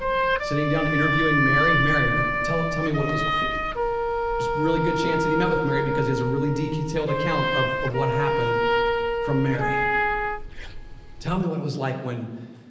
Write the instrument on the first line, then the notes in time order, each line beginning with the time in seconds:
oboe
0.00 C5
0.39 D5
2.93 D#5
3.75 A#4
7.07 C5
7.93 A#4
9.58 G#4